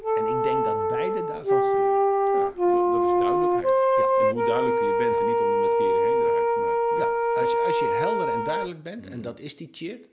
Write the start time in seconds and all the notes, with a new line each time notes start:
0.00 A4
1.42 G4
2.54 F4
3.62 C5
4.34 A#4